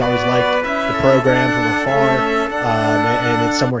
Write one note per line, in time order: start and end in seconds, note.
0.00 0.64 B3
0.00 0.62 F#4
0.00 0.93 B4
0.00 0.62 D5
0.62 1.24 C#4
0.62 1.24 E4
0.62 1.24 E5
0.93 3.70 A4
1.24 1.86 D4
1.24 1.89 D4
1.24 1.86 F#5
1.87 2.50 A3
1.87 2.49 C#4
1.87 2.49 E5
2.49 3.70 D4
2.49 3.70 F#5